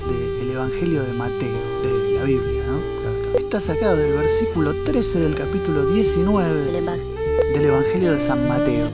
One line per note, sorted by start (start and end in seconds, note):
0.00 3.67 G4
3.67 4.54 A4
4.55 7.15 G4
7.15 8.02 A4
8.02 8.89 D4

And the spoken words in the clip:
del Evangelio de Mateo, de la Biblia, ¿no? Claro está. Está sacado del versículo 13 del capítulo 19 El emba- del Evangelio de San Mateo.